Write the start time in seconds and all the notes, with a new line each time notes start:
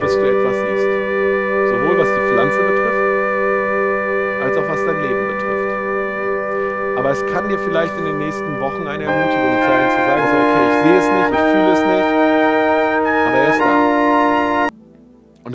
0.00 G3 G4 B4 D5
9.04 D#4 C5 G5
9.60 F4
10.16 D4 A#4 G#5
11.30 D#4 G5
13.04 G#5
13.58 D4 F4 A#5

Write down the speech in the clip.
bis du etwas siehst. Sowohl was die Pflanze betrifft, als auch was dein Leben betrifft. Aber es kann dir vielleicht in den nächsten Wochen eine Ermutigung sein, zu sagen, so, okay, ich sehe es nicht, ich fühle es nicht, aber er ist da. Und